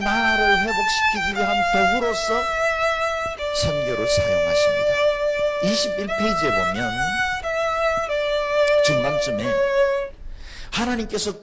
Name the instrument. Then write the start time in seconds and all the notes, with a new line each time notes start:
violin
0.00 G5
0.67 A5
1.15 G5
1.35 F5
2.01 E5
3.38 D5
6.07 E5
6.74 F#5
7.43 E5
8.08 D5
9.42 C#5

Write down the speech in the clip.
나라를 회복시키기 위한 도구로서 선교를 사용하십니다. 21페이지에 보면 중간쯤에 하나님께서